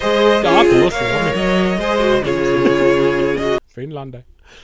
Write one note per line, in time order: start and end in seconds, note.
0.00 0.44 G#3
0.00 0.45 G#4
0.00 0.43 C5
0.00 0.44 D#5
0.43 0.66 C#4
0.43 0.90 F4
0.43 0.87 G#4
0.43 0.66 C#5
0.67 0.89 C4
0.67 0.90 D#5
0.90 1.10 A#3
0.90 1.79 A#4
0.90 1.79 C#5
0.90 1.34 F5
1.10 1.32 G#3
1.34 1.77 F#3
1.34 2.24 D#5
1.77 2.22 G#3
1.77 1.99 G#4
1.77 2.23 C5
1.99 2.21 F#4
2.24 3.58 C#3
2.24 3.36 F4
2.24 3.58 G#4
2.24 3.36 C#5
3.36 3.58 F#4
3.36 3.58 D#5